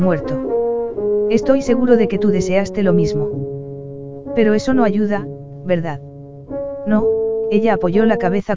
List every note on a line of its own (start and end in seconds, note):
0.00 0.23 C#4
0.24 0.47 C4
0.47 0.95 A#3
0.96 1.42 G#3
1.42 1.66 C#4
1.66 1.86 C4
1.86 2.10 A#3
2.12 2.35 G#3
2.35 2.82 F#3
2.83 3.30 G#3
3.32 4.25 C#3
4.25 4.72 C#4
4.72 5.17 G#3
5.17 6.47 C#3
6.50 6.97 C#4
6.97 7.92 A3
7.93 8.40 A#3